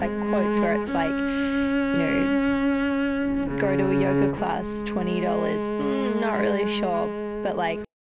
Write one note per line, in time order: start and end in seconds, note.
0.00 0.87 G#3
0.87 3.47 C#4
3.47 4.34 C#3
4.37 7.85 G#3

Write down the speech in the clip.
like quotes where it's like, you know, go to a yoga class, twenty dollars. Mm, not really sure, but like